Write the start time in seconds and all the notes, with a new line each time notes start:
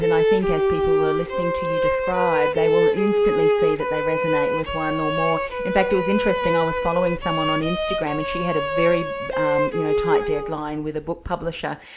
0.00 A4
0.41 G4
1.29 C5
2.13 B4
2.54 A4
2.96 G#4
3.79 B4
4.65 C#5
5.49 B4
7.21 C#5
7.61 D#5
8.06 C#5
9.31 C5
9.71 G#4